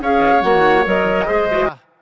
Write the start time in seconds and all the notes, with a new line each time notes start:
0.00 C#4 G#4 C#5 F5
0.41 A#3 F#4 F#5
0.84 F#3 A#4 D#5
1.26 G#3 G#4 C5
1.50 F#4